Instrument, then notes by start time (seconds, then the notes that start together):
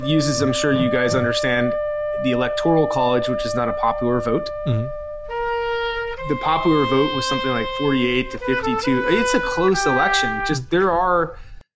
oboe
0.00 D5
5.28 A#4
6.17 C5
8.41 B4
8.62 A4
8.83 B4
9.73 G4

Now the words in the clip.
uses, I'm sure you guys understand, the electoral college, which is not a popular vote. Mm-hmm. The popular vote was something like 48 to 52. It's a close election. Just there are